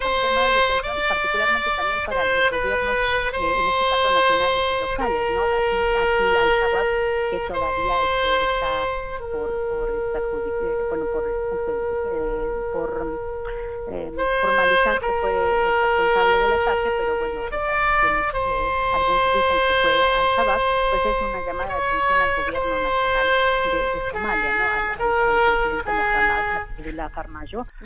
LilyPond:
\new Staff \with { instrumentName = "oboe" } { \time 4/4 \tempo 4 = 72 c''4 d''4. c''8 b'4 | c''2 ais'2~ | ais'4 c''2 ais'4~ | ais'1~ |
ais'4 c''4 ais'2~ | ais'4 d''4 c''2~ | c''2 cis''4 c''4~ | c''4 gis'4 ais'4 gis'4 | }